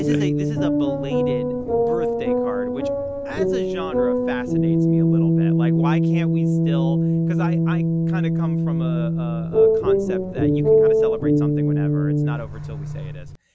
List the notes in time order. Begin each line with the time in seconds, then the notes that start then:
0.00 D3
0.56 D4
0.83 C#4
1.10 B3
1.68 A#3
2.24 B3
2.78 C#4
3.37 F#3
3.92 B3
4.47 E3
9.53 A3
9.83 G3
10.06 F#3
10.38 D3
10.63 A3
11.21 D3